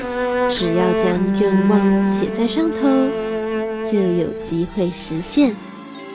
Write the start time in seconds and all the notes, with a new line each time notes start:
0.00 B3
0.58 A3
1.15 G3
2.25 A3